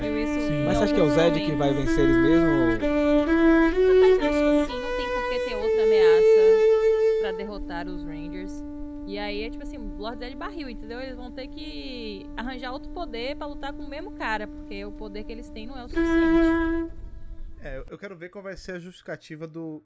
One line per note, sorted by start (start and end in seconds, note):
0.00 1.85 D4
1.85 2.79 E4
2.80 3.26 D4
3.26 3.72 E4
3.72 4.19 F#4
4.20 4.67 D4
4.67 5.61 B4
5.61 7.48 A4
7.48 15.92 D4
15.94 16.88 E4